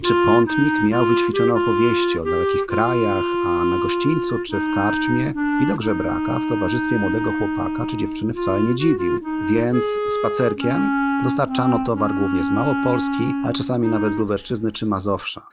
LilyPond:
\new Staff \with { instrumentName = "clarinet" } { \time 4/4 \tempo 4 = 135 f'4 dis'4 f'4 g'8 f'8~ | f'4 g'4 f'2~ | f'2 dis'2 | d'4 dis'2.~ |
dis'2~ dis'8. f'4 fis'16~ | fis'16 f'8 dis'4 gis'2 cis'16~ | cis'4.~ cis'16 c'4 cis'4~ cis'16~ | cis'2. dis'4 | }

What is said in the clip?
czy pątnik miał wyćwiczone opowieści o dalekich krajach, a na gościńcu czy w karczmie widok żebraka w towarzystwie młodego chłopaka czy dziewczyny wcale nie dziwił. Więc spacerkiem Dostarczano towar głównie z Małopolski, ale czasami nawet z Lubelszczyzny czy Mazowsza.